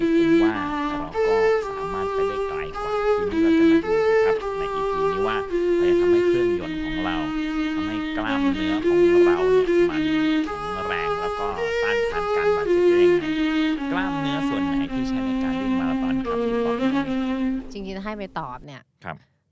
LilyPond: \new Staff \with { instrumentName = "viola" } { \time 4/4 \tempo 4 = 109 e'4 d'4 a'4 g'4~ | g'4 gis'4 e'4 a'4 | g'2 f'2 | dis'2. cis'8 dis'8 |
f'4 fis'8 f'8 dis'4 gis'4~ | gis'4 ais'4 gis'4 f'4 | dis'4 cis'2 c'4~ | c'4. ais4 c'16 cis'16 c'4 | }